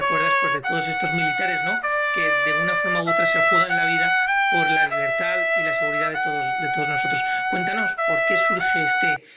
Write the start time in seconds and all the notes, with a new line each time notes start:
0.00 C#5
0.63 F#5
1.82 D5
3.06 E5
3.68 F#5
4.27 G5
4.90 E5
6.13 F#5
7.97 E5
8.59 F#5